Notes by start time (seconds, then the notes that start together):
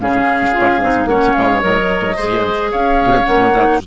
0.00 C#3 C#4 G#4 F5
0.52 C#4 F4
0.81 C4 D#4
1.05 A#3 C#4 C#5 F#5
1.33 G#3 F5
1.60 F#3 A#4 D#5
2.16 G#3 G#4 C5
2.71 C#4 C#5 F5
3.24 A#3 C#4 F#5
3.54 D#4